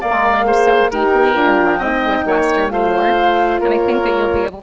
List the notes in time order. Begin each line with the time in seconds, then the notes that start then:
0.00 A#3 A#4 D5 F5
0.45 G#4 C5
0.90 D#4 G4 A#4 G5
1.34 D4 F4
1.79 C4 D#4 D#5
2.24 A#3 C#5
2.70 A3 F4 C5 F5
3.60 A#3 A#4 C#5